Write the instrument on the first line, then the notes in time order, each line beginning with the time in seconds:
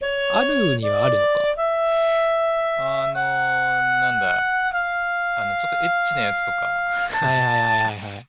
clarinet
0.01 C#5
0.81 D5
1.56 E5
3.14 F#5
4.72 F5
7.12 A5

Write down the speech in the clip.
あるにはあるのか？あのーなんだ、あの、ちょっとエッチなやつとか、はいはいはいはいはい。